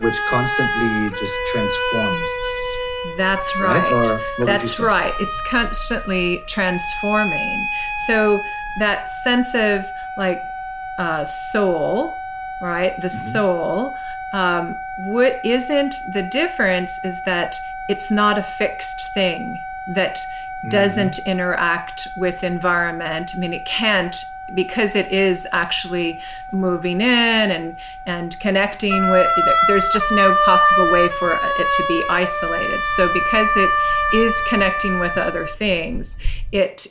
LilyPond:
\new Staff \with { instrumentName = "oboe" } { \time 4/4 \tempo 4 = 54 gis'4 b'2 cis''4 | dis''2 gis''2 | fis''1~ | fis''1~ |
fis''1~ | fis''1~ | fis''2 e''4 d''4 | cis''4 d''2. | }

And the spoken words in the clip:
which constantly just transforms. That's right. right? That's right. It's constantly transforming. So that sense of like uh, soul, right? The mm-hmm. soul. Um, what isn't the difference is that it's not a fixed thing that mm-hmm. doesn't mm-hmm. interact with environment. I mean, it can't because it is actually moving in and and connecting with there's just no possible way for it to be isolated so because it is connecting with other things it